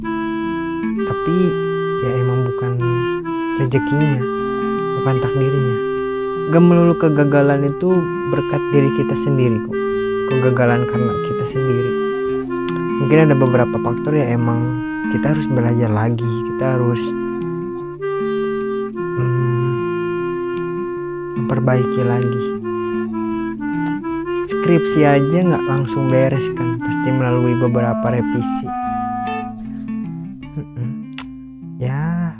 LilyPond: \new Staff \with { instrumentName = "clarinet" } { \time 4/4 \tempo 4 = 65 e'4 g'2 f'8 e'8 | d'8 g'2.~ g'8~ | g'8 f'2 g'4 gis'8~ | gis'8 g'4 f'2 dis'8~ |
dis'4. f'2 g'8~ | g'8 f'2. g'8~ | g'8 f'8 e'8 d'8 e'16 f'16 g'4 f'8 | e'8 fis'16 e'16 d'8 e'8 a8 d'16 c'16 b4 | }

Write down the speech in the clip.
Tapi ya emang bukan rezekinya bukan takdirnya. Gak melulu kegagalan itu berkat diri kita sendiri kok. Kegagalan karena kita sendiri. Mungkin ada beberapa faktor ya emang kita harus belajar lagi. Kita harus hmm, memperbaiki lagi skripsi aja nggak langsung beres kan pasti melalui beberapa revisi. Ya